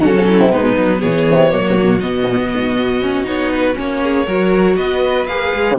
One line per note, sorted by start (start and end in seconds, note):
0.00 0.51 F#3
0.00 0.51 C#4
0.00 0.25 F#4
0.00 0.51 A4
0.27 0.52 E4
0.51 0.76 G#3
0.51 1.49 B3
0.51 0.98 D#4
0.51 1.01 B4
0.77 1.02 F#3
0.98 1.52 E3
0.98 1.48 G#4
0.98 2.00 C#5
1.49 2.02 F#3
1.49 1.99 A#3
1.49 4.02 F#4
2.00 3.26 B2
2.00 3.01 B3
2.00 3.25 D#5
3.01 3.23 C#4
3.23 3.76 B3
3.23 3.73 D#4
3.23 3.52 C#5
3.52 3.77 B4
3.74 4.27 A#3
3.74 4.24 C#4
3.74 4.76 C#5
4.02 4.25 G#4
4.25 4.76 F#3
4.25 5.27 F#4
4.25 4.75 A#4
4.76 5.26 B3
4.76 5.74 B4
4.76 5.26 D#5
5.26 5.52 A#3
5.26 5.74 G#4
5.26 5.74 F5
5.53 5.74 G#3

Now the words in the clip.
one is called The Skulls of Misfortune. For